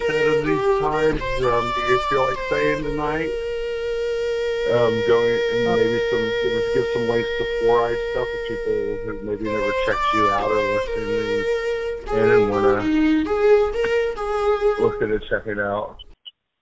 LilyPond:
\new Staff \with { instrumentName = "viola" } { \time 4/4 \tempo 4 = 127 ais'4 g'4 ais'8 c''8 d''4~ | d''4 c''4 ais'2~ | ais'1~ | ais'1~ |
ais'1 | c''4 d''4 c''4 ais'4~ | ais'4. gis'4 g'8 dis'4 | gis'4 ais'4 gis'2 | }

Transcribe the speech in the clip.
said in these times? Um, do you feel like saying tonight? Um, going and uh, maybe some give give some links to Fluoride stuff for people who maybe never checked you out or listening in and want to look at it, check it out.